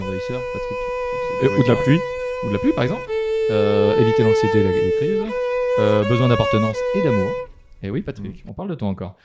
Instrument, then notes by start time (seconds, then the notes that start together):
violin
0.00 B4
3.07 A4
5.28 B4
6.02 C#5
6.73 B4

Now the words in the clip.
envahisseurs. Patrick, tu sais Euh, Ou de la pluie ou de la pluie par exemple. Euh, éviter l'anxiété et la- les crises. Euh, besoin d'appartenance et d'amour. Et oui Patrick, on parle de toi encore.